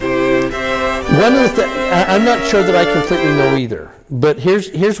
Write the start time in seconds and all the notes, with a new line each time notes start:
0.00 C3 E4 G4 C5
0.51 C4 G4 C5 E5
1.01 B3 D5 G5
1.53 C4 C5 E5
1.79 C5
2.05 C#4 A#4 E5
2.55 D4 A4 F5
2.70 D5
3.06 E4 G4 C5 G5
3.34 A#4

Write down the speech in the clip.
One of the things I'm not sure that I completely know either, but here's here's